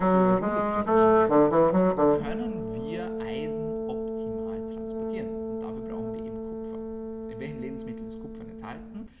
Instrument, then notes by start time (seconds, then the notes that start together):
bassoon
0.00 F#3
0.40 G#3
0.86 A3
1.29 D3
1.50 E3
1.71 F#3
1.96 D3
2.16 A3